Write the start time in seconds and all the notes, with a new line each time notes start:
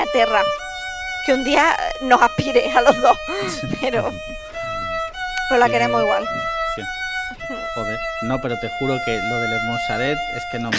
0.03 D5
0.58 F#5
1.70 D#5
4.53 E5
5.13 F#5
5.67 D5
6.23 E5
6.78 F#5
7.39 E5
8.48 F5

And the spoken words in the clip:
aterra. Que un día nos aspire a los dos, pero, pero la queremos igual. Joder. No, pero te juro que lo del Mosaret es que no me